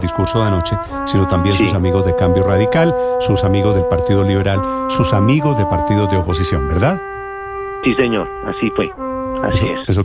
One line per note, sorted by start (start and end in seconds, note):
0.00 0.88 E4
0.88 1.78 C#4
1.79 4.47 B3
4.53 5.36 C4
5.36 6.26 D4
6.28 8.96 G4
8.96 9.85 C4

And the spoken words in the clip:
discurso de anoche, sino también sus amigos de Cambio Radical, sus amigos del Partido Liberal, sus amigos de partidos de oposición, ¿verdad? Sí, señor, así fue. Así Eso, es. eso